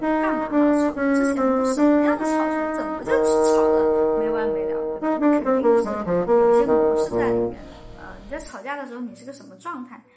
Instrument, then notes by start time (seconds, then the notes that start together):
bassoon
0.00 D#4
0.50 D4
0.95 C#4
1.35 C4
1.75 D4
2.18 D#4
3.05 D#3
5.00 D#4
5.20 D4
5.44 C4
5.61 A#3
5.84 G#3
6.05 F3
6.26 A#3
6.65 D#3
7.10 A#2